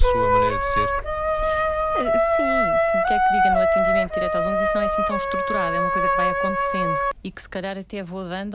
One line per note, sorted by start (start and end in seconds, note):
0.01 0.49 B4
0.49 1.00 C#5
1.04 2.04 D#5
2.04 3.04 E5
3.04 3.54 F#5
3.54 4.05 E5
4.10 5.10 D#5
5.10 7.11 C#5